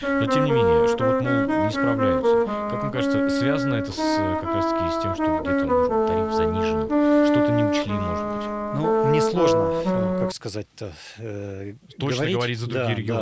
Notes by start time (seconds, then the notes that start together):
0.02 C#4
0.27 C4
0.48 A#3
0.98 C4
1.23 C#4
1.47 D#4
1.72 C#4
1.97 C4
2.22 A#3
2.45 G#3
2.92 C#4
3.96 D#4
4.43 E4
5.17 D#4
5.44 C#4
5.66 B3
5.88 A3
6.88 D4
7.87 G#3
8.81 A3
9.34 E3
9.84 F#3